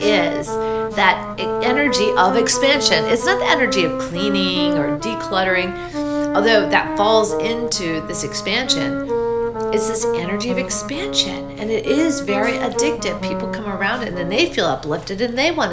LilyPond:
\new Staff \with { instrumentName = "bassoon" } { \time 4/4 \tempo 4 = 132 d'4 a4 gis4 a4 | b4 c'8 b8 a4 b4 | c'4 cis'4 d'4 e'4 | f'4 d'2 dis'4 |
dis4 gis2 cis'4 | ais4 a4 ais8 gis8 fis8 gis8 | cis2 cis'4 c'4 | ais8 gis8 fis4 gis4 cis4 | }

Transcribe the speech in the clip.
is. That energy of expansion. It's not the energy of cleaning or decluttering, although that falls into this expansion it's this energy of expansion and it is very addictive people come around it and they feel uplifted and they want